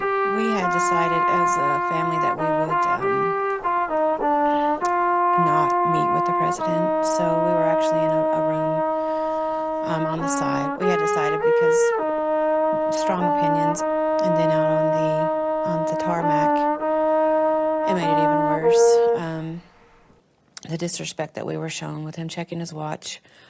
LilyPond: \new Staff \with { instrumentName = "trombone" } { \time 4/4 \tempo 4 = 100 g'4 f'2. | dis'8 f'8 g'4 f'8 dis'8 d'4 | f'2. dis'4~ | dis'1~ |
dis'4 cis'4 gis'4 ais'4 | dis'2 d'4 dis'4~ | dis'2. d'4 | dis'2 d'4 ais4 | }